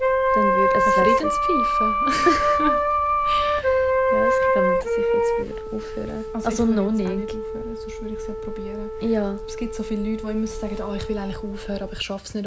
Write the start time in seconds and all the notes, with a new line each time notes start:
0.00 C5
1.22 D5
3.62 C5
4.84 A#4
5.43 A4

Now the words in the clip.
dann würde... Eine wär Friedenspfeife. Ja, also ich glaube nicht, dass ich jetzt würde aufhören Also, ich würde noch auch nicht. aufhören, sonst würde ich es ja probieren. Ja. Es gibt so viele Leute, die immer sagen, oh, ich will eigentlich aufhören, aber ich schaffe es nicht.